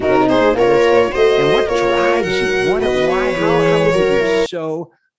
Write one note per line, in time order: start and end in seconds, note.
0.00 0.55 D#4
0.00 0.54 D#4
0.00 0.27 F#4
0.00 0.28 A#4
0.28 0.56 G#4
0.28 0.56 C5
0.54 1.10 A#3
0.54 1.11 F4
0.54 1.11 A#4
0.54 1.14 C#5
1.11 1.68 A3
1.11 1.67 F#4
1.11 1.65 C5
1.11 1.68 D#5
1.65 2.24 A#3
1.65 2.26 F4
1.65 2.78 A#4
1.65 2.22 C#5
2.22 2.80 F#3
2.22 3.37 F#4
2.22 2.78 F#5
2.79 3.36 B3
2.79 3.92 B4
2.79 3.09 D#5
3.09 4.46 C#5
3.36 3.92 E3
3.36 3.92 G#4
3.92 4.46 F#3
3.92 4.19 F#4
3.92 4.46 A#4
4.19 4.46 E4